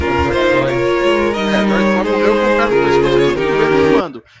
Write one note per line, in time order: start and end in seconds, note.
0.00 1.00 A#3
0.00 0.32 C#4
0.00 0.67 F4
0.00 0.31 A#4
0.31 0.66 D#4
0.31 0.64 C5
0.66 1.33 F4
0.66 2.02 A#4
0.66 1.33 C#5
1.04 1.36 G#3
1.33 2.02 G3
1.33 2.70 D#4
1.33 1.67 D#5
1.68 2.02 C#5
2.02 2.70 G#3
2.02 3.36 G#4
2.02 2.69 C5
2.69 3.35 C#3
2.69 3.37 F4
2.69 3.03 A#4
3.03 3.18 C5
3.18 3.35 C#5
3.35 4.01 D#3
3.35 3.70 D#4
3.35 4.01 G4
3.35 4.01 A#4
3.70 4.01 C#4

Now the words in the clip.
O George Floyd. É, Jorge Floyd morreu com o pé no pescoço e todo mundo vendo filmando.